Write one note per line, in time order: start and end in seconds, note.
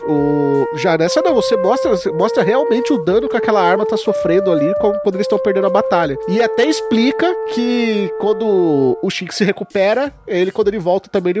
0.00 1.01 A#4
1.04 2.04 C5
2.04 3.06 A#4
3.07 4.04 A4
4.04 5.06 D5
5.11 6.12 C5
6.12 9.14 A4